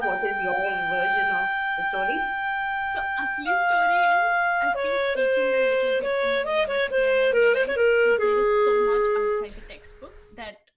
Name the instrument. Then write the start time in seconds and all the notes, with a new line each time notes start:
clarinet
0.00 G5
3.45 F5
4.74 C#5
5.15 C5
6.02 C#5
6.44 D#5
6.67 C#5
6.90 C5
7.33 A#4
7.54 C5
7.67 C#5
7.76 A#4
8.18 G#4